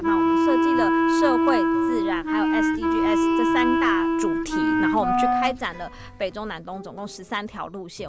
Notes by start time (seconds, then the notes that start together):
0.00 E4
2.22 D#4
2.79 E4
4.47 D#4
4.97 B3